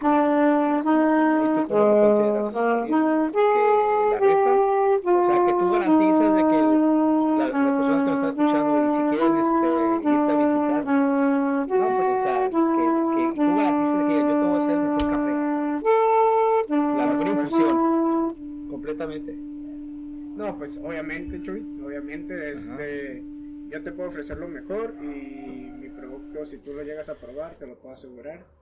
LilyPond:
\new Staff \with { instrumentName = "saxophone" } { \time 4/4 \tempo 4 = 72 d'4 dis'4 gis4 ais8 dis'8 | gis'4 g'4 f'4 dis'4~ | dis'4 cis'4 d'4 e'4 | d'4 cis'4 fis'4 e'4 |
d'2. a'4 | d'4 e'4 d'2~ | d'1~ | d'1 | }